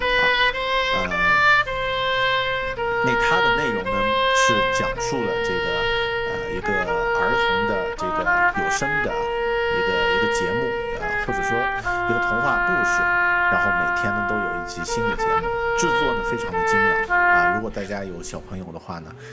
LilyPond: \new Staff \with { instrumentName = "oboe" } { \time 4/4 \tempo 4 = 109 b'4 c''4 d''4 c''4~ | c''4 ais'2 c''4~ | c''4 ais'2. | gis'8 ais'2 dis'8 f'8 g'8 |
gis'8 ais'2.~ ais'8 | gis'8 g'4 f'2~ f'8~ | f'2. ais'8 a'8 | ais'2 a'4 f'4 | }